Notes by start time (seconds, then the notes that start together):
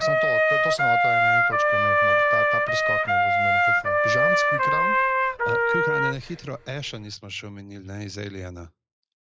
0.00 D#5
0.78 F5
1.51 D5
2.66 D#5
3.07 F5
3.84 D5
4.58 C5
5.40 A#4